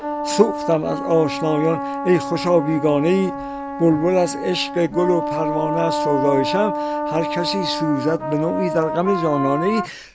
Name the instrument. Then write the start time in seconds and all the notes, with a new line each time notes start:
trombone
0.00 D4
0.81 C#4
4.91 D4
8.19 D#4
9.04 F4